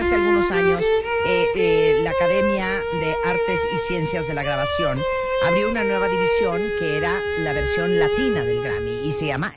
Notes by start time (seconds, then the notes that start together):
0.00 F4
0.52 G4
0.78 A4
1.03 A#4
1.57 A4
2.08 C5
2.59 A#4
4.42 D5
4.97 C5
5.74 A#4
6.51 G#4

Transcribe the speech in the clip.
hace algunos años eh, eh, la Academia de Artes y Ciencias de la Grabación abrió una nueva división que era la versión latina del Grammy y se llama